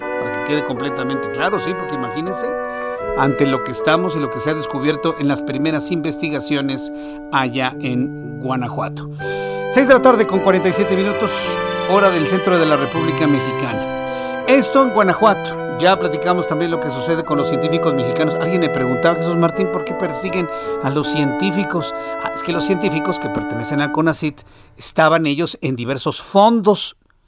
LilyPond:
<<
  \new Staff \with { instrumentName = "trumpet" } { \time 4/4 \tempo 4 = 80 b'4 cis''2 d''4 | e''4 cis''2 fis''4~ | fis''1~ | fis''16 g''4 e''2 d''8.~ |
d''4~ d''16 c''4 g''4 fis''8.~ | fis''16 g''8 fis''2~ fis''16 e''4~ | e''1 | fis''4 e''4 fis''2 | }
  \new Staff \with { instrumentName = "horn" } { \time 4/4 fis'4. gis'8 ais'4 b'4~ | b'4 a'2.~ | a'1~ | a'16 b'4 g'4 c''4.~ c''16~ |
c''16 b'4 g'4 c''4.~ c''16~ | c''16 b'4 c''4 b'8. gis'4~ | gis'2 a'2~ | a'1 | }
  \new Staff \with { instrumentName = "trombone" } { \time 4/4 d'4 cis'4 fis'2 | e'2. d'4~ | d'1~ | d'4~ d'16 c'8 d'8 e'4 a'8.~ |
a'16 g'8 f'8 e'2~ e'8.~ | e'2~ e'16 dis'8. b4~ | b2 cis'8 d'8 e'8 cis'8 | d'4 e'4 d'2 | }
  \new Staff \with { instrumentName = "tuba" } { \time 4/4 b4 ais4 fis4 b4 | gis4 a2 d'4~ | d'2~ d'16 d4.~ d16~ | d16 g4 c'8 b8 a8 g8 f8.~ |
f16 g4 c4 c'8 b8 a8.~ | a16 e4 a4 b8. e4~ | e2 a8 b8 cis'8 a8 | d'4 cis'4 d'2 | }
>>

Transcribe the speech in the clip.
para que quede completamente claro, sí, porque imagínense, ante lo que estamos y lo que se ha descubierto en las primeras investigaciones allá en Guanajuato. Seis de la tarde con 47 minutos, hora del centro de la República Mexicana. Esto en Guanajuato. Ya platicamos también lo que sucede con los científicos mexicanos. Alguien me preguntaba, Jesús Martín, ¿por qué persiguen a los científicos? Ah, es que los científicos que pertenecen al CONACIT estaban ellos en diversos fondos.